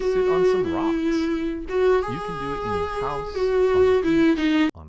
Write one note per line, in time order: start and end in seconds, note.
0.00 0.64 F#4
0.64 1.65 E4
1.68 2.02 F#4
2.02 3.35 G#4
3.35 4.02 F#4
4.03 4.36 E4
4.36 4.69 D#4